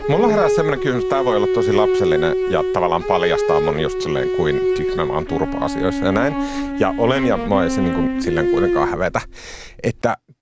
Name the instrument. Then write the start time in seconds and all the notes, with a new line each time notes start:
viola
0.00 G#4
0.75 F#4
3.00 G#4
3.75 F#4
5.27 C#4
7.13 C4
7.33 A#3
7.50 C4
8.24 F4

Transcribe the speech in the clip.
Mulla herää sellainen kysymys, tämä voi olla tosi lapsellinen ja tavallaan paljastaa mun just silleen kuin tyhmä mä oon turpa-asioissa ja näin. Ja olen ja mä se niin silleen kuitenkaan hävetä, että